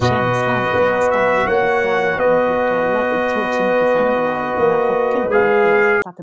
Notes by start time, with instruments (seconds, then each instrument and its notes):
0.00 tuba B2, trombone F#4, horn B4, trumpet D#5
0.74 tuba B3
1.10 trumpet E5
1.46 tuba A#3, horn C#5, trumpet F#5
2.16 tuba B3, horn B4, trumpet D#5
4.56 tuba A#3
5.27 tuba G#3, trombone G#4, trumpet F5